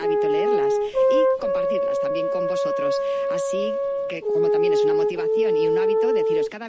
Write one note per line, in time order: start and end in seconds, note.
0.00 0.91 G#4
0.93 1.39 C5
1.39 4.22 C#5
4.22 5.13 G#4
5.14 6.51 A4